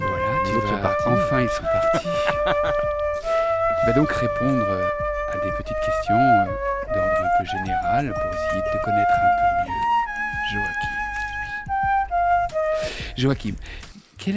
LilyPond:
\new Staff \with { instrumentName = "flute" } { \time 4/4 \tempo 4 = 149 c''2 d''2 | e''4 d''2. | e''2 d''2~ | d''2 dis''4 f''4 |
cis''4 dis''4 f''8 fis''16 gis''16 fis''8 f''8 | dis''2 f''2 | ais''4 gis''2.~ | gis''4 g''4 f''4 dis''4 | }